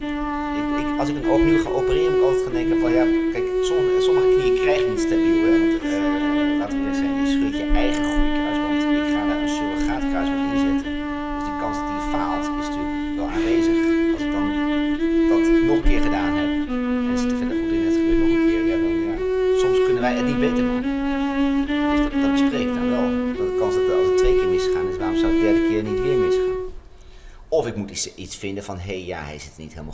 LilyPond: \new Staff \with { instrumentName = "viola" } { \time 4/4 \tempo 4 = 72 d'4. e'8 fis'4 e'4 | fis'2 e'4 d'4 | cis'4 d'2. | cis'4 d'2. |
e'4 d'4 e'4 d'4 | b4 e'2 fis'4 | b4 cis'4 d'8 cis'8 b4 | fis'2 e'4 fis'4 | }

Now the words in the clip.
ik, ik, als ik een opnieuw ga opereren, moet ik altijd gaan denken van, ja, kijk, sommige, sommige knieën krijg je niet stabiel, hè. Want, eh, laten we eerlijk zijn, je scheurt je eigen goede kruisband. Ik ga daar een surrogaat kruisband inzetten. Dus die kans dat die faalt, is natuurlijk wel aanwezig. Als ik dan dat nog een keer gedaan heb, en zit er verder goed in en het gebeurt nog een keer, ja, dan ja, soms kunnen wij het niet beter maken. Dus dat, dat bespreek ik dan wel. Dat de kans dat als het twee keer misgaan is, waarom zou het derde keer niet weer misgaan? Of ik moet iets, iets vinden van, hé hey, ja, hij zit er niet helemaal